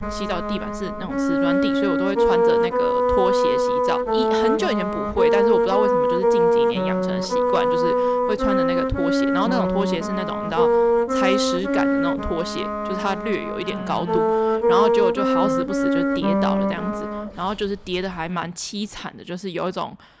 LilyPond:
\new Staff \with { instrumentName = "bassoon" } { \time 4/4 \tempo 4 = 111 gis2 cis'2 | ais4 b2~ b8 a8~ | a8 gis4 ais4 b4 ais8~ | ais8 fis4 b2 c'8~ |
c'8 cis'4 fis4 gis4 ais8~ | ais8 c'4 cis'4 gis4.~ | gis2 a4 ais4 | c'4 cis'4 g4 gis4 | }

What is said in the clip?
洗澡地板是那种瓷砖地，所以我都会穿着那个拖鞋洗澡。一很久以前不会，但是我不知道为什么，就是近几年养成的习惯，就是会穿着那个拖鞋。然后那种拖鞋是那种你知道。踩屎感的那种拖鞋，就是它略有一点高度，嗯、然后结果就好死不死就跌倒了这样子，嗯、然后就是跌的还蛮凄惨的，就是有一种